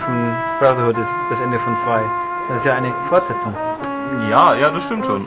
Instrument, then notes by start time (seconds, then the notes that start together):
trombone
0.00 E4
0.93 F4
3.55 D#4
3.78 C#4
4.98 C4